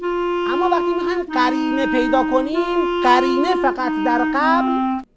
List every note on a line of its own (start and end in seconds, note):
0.00 1.25 F4
1.27 2.51 D#4
2.51 3.76 F4
3.77 4.38 D#4
4.38 5.01 C4